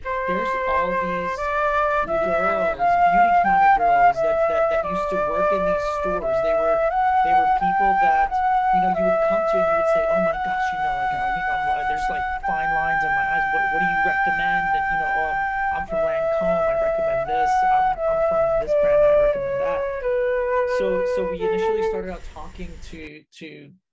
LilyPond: \new Staff \with { instrumentName = "flute" } { \time 4/4 \tempo 4 = 87 c''2 d''4 e''4 | f''4 g''8 f''8 e''4 d''4~ | d''4 e''4 fis''4 g''4 | fis''4 e''2 fis''4~ |
fis''2 g''2~ | g''2. e''4~ | e''4 fis''4 e''4 d''4 | cis''4 b'2 a'4 | }